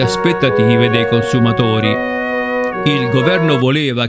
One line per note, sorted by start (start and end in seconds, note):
0.00 0.44 F#3
0.00 3.16 F#4
0.00 0.44 A#4
0.00 1.82 C#5
0.47 0.92 G#3
0.47 0.90 B4
0.90 1.37 A#3
0.90 2.27 C#5
1.37 1.81 F#3
1.81 2.72 B3
1.81 2.71 D#5
2.29 2.74 B4
2.71 3.62 F#3
2.71 3.62 A#4
2.71 3.62 C#5
3.20 3.62 E4